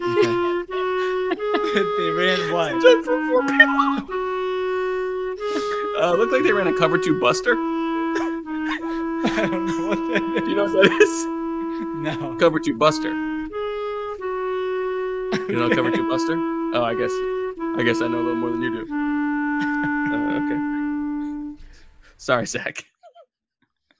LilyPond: \new Staff \with { instrumentName = "clarinet" } { \time 4/4 \tempo 4 = 89 f'4 fis'4 gis'2 | e'8 dis'8 cis'4 fis'2 | gis'4 fis'2 e'4~ | e'8 dis'8 e'2.~ |
e'2. dis'4 | gis'4 fis'2 e'4~ | e'4 fis'4 e'2 | d'1 | }